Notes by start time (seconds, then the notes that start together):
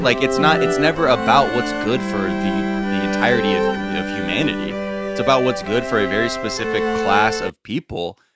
0.00 C4 G4 E5
0.47 B3 D4
0.94 A3 C4 C5 F#5
1.44 D4
1.87 G3 E4 G5
2.82 D4 B4
3.28 C4 A4
3.75 D4 B4
4.70 G4 D5
5.64 C4 C5 E5
6.56 A3 A4 F#5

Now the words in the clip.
Like it's not Mhm. it's never about what's good for the the entirety of of humanity. It's about what's good for a very specific class of people